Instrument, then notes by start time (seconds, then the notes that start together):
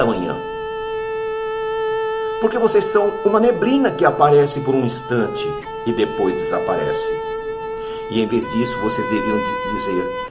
violin
0.01 A4
5.15 G#4
5.64 A4
8.42 B4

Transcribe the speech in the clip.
amanhã. Porque vocês são uma neblina que aparece por um instante e depois desaparece. E em vez disso, vocês deviam dizer: